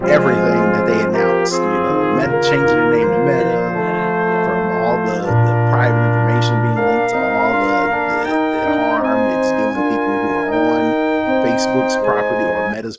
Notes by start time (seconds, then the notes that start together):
0.00 F3 G#3 C4 F4
1.12 A#3 G4
1.49 C4 F4 G#4
1.85 D#3
2.22 C#3 A#4
2.29 A#3
2.62 D#3
3.00 F3 C5
3.73 A3
5.23 A#2 D4 A#4
6.73 A#3 A#4 F5
7.11 C4 D#4
7.50 D4 F4
7.88 A#3 D4
8.23 D#4 G5
8.64 D4
8.99 C4 C5 G#5
9.74 D4 F4 A#4
10.47 D#4 G5
11.26 C4 C5
12.00 G#3 G#5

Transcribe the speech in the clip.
everything that they announced. You know, Meta changing their name to Meta, Meta, yeah. from all the the private information being linked to all the the the harm it's doing people who are on Facebook's property or Meta's